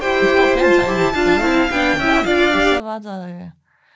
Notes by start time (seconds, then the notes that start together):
0.00 E4 G4 C5 G5
0.57 F4 A5
0.86 E4 G4
1.14 D4 F4 F5
1.40 C4 E4
1.70 B3 D4 G5
1.97 C#4 E4 E5
2.23 D4 F4 D5 F5
2.52 G4